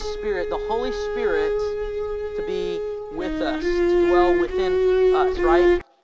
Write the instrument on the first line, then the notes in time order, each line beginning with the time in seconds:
viola
0.00 G#4
3.19 D#4
3.61 F4
4.49 F#4
5.36 F4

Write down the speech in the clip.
Spirit, the Holy Spirit, to be with us, to dwell within us, right?